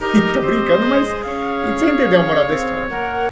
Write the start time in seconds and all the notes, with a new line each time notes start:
0.00 D#4 G4 A#4 D#5
0.42 C4 C5
0.82 G#3 G#4
1.22 C#4 C#5 F5
2.49 C4
2.88 A#3 A#4 F#5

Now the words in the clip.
Tô brincando, mas você entendeu a moral da história. Né?